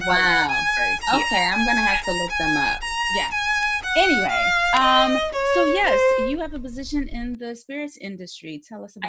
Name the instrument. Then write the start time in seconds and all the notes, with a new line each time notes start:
violin
0.00 F#5
0.48 G#5
1.01 A#5
1.51 G#5
2.03 A#5
2.29 G#5
2.81 A#5
3.31 G#5
3.83 F#5
4.29 F5
4.81 D#5
5.32 C#5
5.84 C5